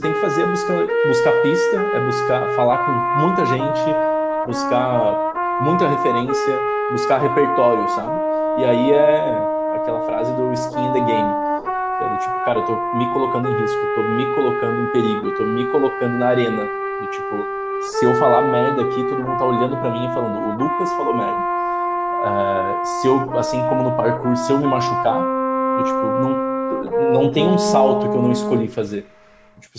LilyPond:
\new Staff \with { instrumentName = "trombone" } { \time 4/4 \tempo 4 = 67 gis'4 ais'4 gis'4 f'4 | dis'4 cis'8 dis'8 f'4 gis'4 | f'4 dis'2. | d'4 fis'4 f'4 gis'4~ |
gis'4 g'2. | a'4 g'8 f'8 e'4 f'4~ | f'2 dis'4 e'8 f'8 | c'2 ais8 gis4. | }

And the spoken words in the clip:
tem que fazer é buscar, buscar pista, é buscar falar com muita gente, buscar muita referência, buscar repertório, sabe? E aí é aquela frase do skin in the game, que é do tipo, cara, eu tô me colocando em risco, eu tô me colocando em perigo, eu tô me colocando na arena, do tipo, se eu falar merda aqui, todo mundo tá olhando para mim e falando, o Lucas falou merda. Uh, se eu, assim como no parkour, se eu me machucar, eu, tipo, não, não tem um salto que eu não escolhi fazer. Eu, tipo,